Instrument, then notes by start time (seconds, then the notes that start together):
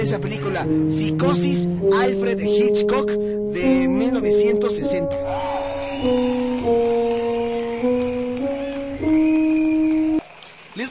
tuba
0.00 C#3
0.61 D#3
1.20 F3
1.81 G3
2.40 G#3
3.62 C4
4.20 G#3
4.81 C#4
6.02 B3
6.63 A#3
7.81 B3
8.39 C#4
9.02 D#4